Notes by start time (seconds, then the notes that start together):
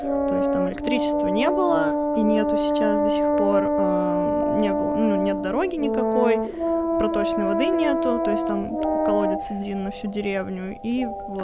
0.00 C#4
0.73 D4
5.77 A3
6.52 E4
8.68 D#4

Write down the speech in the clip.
То есть там электричества не было и нету сейчас до сих пор, э, не было, ну, нет дороги никакой, проточной воды нету, то есть там колодец один на всю деревню и вот.